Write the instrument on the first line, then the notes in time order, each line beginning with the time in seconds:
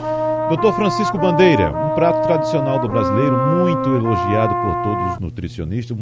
trombone
0.00 D#4
0.57 F4
1.15 D4
1.72 D#4
2.90 C4
4.03 F4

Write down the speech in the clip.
Doutor Francisco Bandeira, um prato tradicional do brasileiro, muito elogiado por todos os nutricionistas, o